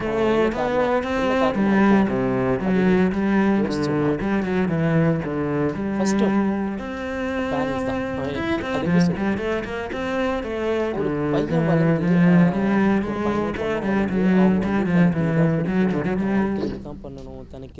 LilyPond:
\new Staff \with { instrumentName = "cello" } { \time 4/4 \tempo 4 = 115 a4 b4 c'4 g4 | c4 fis4 g4 d4 | g8 fis8 e4 d4 g4~ | g4 c'2. |
e'8 c'8 f8 g8 a8 ais8 c'4 | a4 d4 e4 f4 | g4 gis4 a8 g8 fis4 | g8 f8 e4 fis8 d16 fis16 g4 | }